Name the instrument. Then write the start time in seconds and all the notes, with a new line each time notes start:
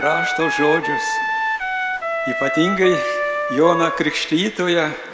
trumpet
0.00 F#5
0.39 G#5
0.81 A5
1.59 F#5
2.00 E5
2.82 D5
3.61 C#5